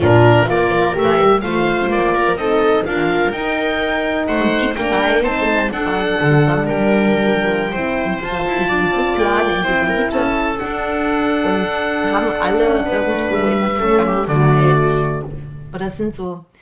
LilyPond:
<<
  \new Staff \with { instrumentName = "oboe" } { \time 4/4 \tempo 4 = 126 ais'4 d''4 e''4 f''4 | d''4 dis''4 f''4 g''4~ | g''4 fis''4 g''4 a''4 | fis''2 g''2~ |
g''4~ g''16 a''2 g''8.~ | g''4~ g''16 a''4 fis''4.~ fis''16~ | fis''1 | e''2 d''2 | }
  \new Staff \with { instrumentName = "viola" } { \time 4/4 f'4 ais'2 c''4~ | c''8 ais'8 a'4 ais'2~ | ais'4 c''4 ais'4 c''4 | a'2 ais'2~ |
ais'16 c''2 d''4.~ d''16~ | d''16 c''8 ais'8 a'2~ a'8.~ | a'2. b'4~ | b'4 a'8 g'8 fis'2 | }
  \new Staff \with { instrumentName = "horn" } { \time 4/4 d'4 f'4 g'4 f'4~ | f'4 dis'4 f'4 dis'4~ | dis'2 d'4 dis'4 | d'1~ |
d'16 e'4 f'2~ f'8.~ | f'16 e'2 d'4.~ d'16~ | d'1~ | d'4 cis'4 a2 | }
  \new Staff \with { instrumentName = "double bass" } { \time 4/4 ais,4 ais4 a8 g8 a4 | ais4 c'4 d'4 dis'4~ | dis'4 a4 ais4 c'4 | d'4 d4 g2~ |
g16 c'4 f'8 e'8 d'8 c'8 ais8.~ | ais16 c'4 cis'4 d'4.~ d'16~ | d'2~ d'8 cis'8 b8 a8 | g4 a4 d2 | }
>>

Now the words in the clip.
jetzt äh, genau da jetzt diese Lawine abgegangen ist. Und die drei sind dann quasi zusammen in, dieser, in, dieser, in diesem Buchladen, in dieser Hütte und haben alle irgendwo in der Vergangenheit oder sind so,